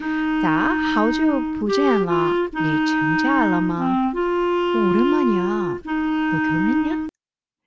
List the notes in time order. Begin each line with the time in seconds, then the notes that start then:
0.00 D#4
1.66 G4
2.06 F4
2.52 D#4
3.76 C4
4.13 F4
5.84 D#4